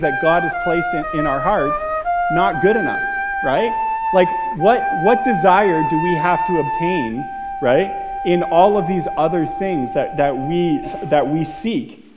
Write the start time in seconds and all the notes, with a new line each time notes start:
0.01 G5
0.52 F5
1.01 D#5
1.55 D5
1.78 D#5
2.04 F5
2.52 G5
3.55 A5
4.58 G5
5.59 A5
7.10 G5